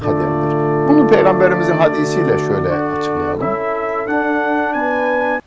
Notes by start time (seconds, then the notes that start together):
0.00 D3 A3 F4 D5
1.88 F#4
2.67 D4 F#4 A4
3.39 C#4 E4 E5
4.06 D4 F#5
4.72 B3 B4 G#5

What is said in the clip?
kaderdir. Bunu peygamberimizin hadisiyle şöyle açıklayalım.